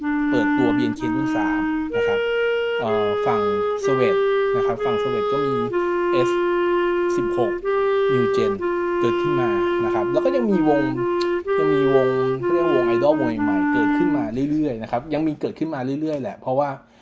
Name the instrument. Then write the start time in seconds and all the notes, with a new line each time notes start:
clarinet
0.00 D4
0.97 D#4
1.90 A#4
2.85 G#4
3.80 G4
4.76 G#4
5.70 F4
7.61 G4
8.58 F4
10.47 D#4
10.94 F4
11.44 G4
12.39 F4
13.07 D#4
13.35 D4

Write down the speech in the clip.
เปิดตัว BNK รุ่น 3 นะครับ ฝั่งสวีดนะครับ ฝั่งสวีดก็มี S 16 New Gen เกิดขึ้นมานะครับ แล้วก็ยังมีวงยังมีวงเขาเรียกว่าวงไอดอลวงใหม่ๆเกิดขึ้นมาเรื่อยๆนะครับยังมีเกิดขึ้นมาเรื่อยๆแหละ เพราะว่า